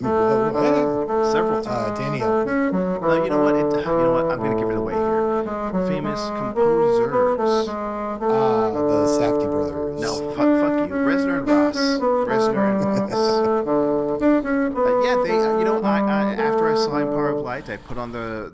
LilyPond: \new Staff \with { instrumentName = "bassoon" } { \time 4/4 \tempo 4 = 110 a4 d4 a4 gis4 | a8 cis'8 fis8 e8 d4 e4 | a,4 a4 gis8 fis8 gis4 | ais4 b8 a8 gis4 a4 |
d2. d'4 | cis'4 d'8 cis'8 b8 a8 g4 | a4 d4 d'8 cis'8 b4 | a4 g4 a4 d4 | }